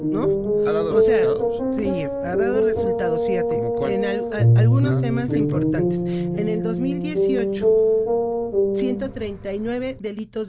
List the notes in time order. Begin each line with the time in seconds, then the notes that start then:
0.00 D#3
0.21 G3
0.43 G#3
0.91 A3
1.39 A#3
1.59 C4
1.84 C#4
2.33 G3
2.52 A3
2.76 A#3
4.38 A#2
4.81 C3
5.28 D3
5.52 D#3
5.76 F3
7.13 G3
7.60 A3
8.06 A#3
8.52 G3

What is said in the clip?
¿no? ¿Ha dado resultados? sí, ha dado resultados, fíjate. En algunos temas importantes. En el 2018 139 delitos